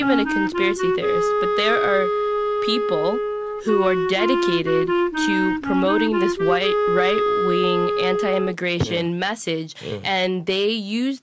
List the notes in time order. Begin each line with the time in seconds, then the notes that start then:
0.00 C#4
0.24 D#4
0.51 F4
0.76 F#4
0.98 G#4
3.65 F#4
4.15 F4
4.63 F#4
4.86 F4
5.10 D#4
5.61 C#4
5.85 D#4
6.10 F4
6.36 G4
6.60 G#4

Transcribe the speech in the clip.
even a conspiracy theorist, but there are people who are dedicated to promoting this white right wing anti immigration message, and they use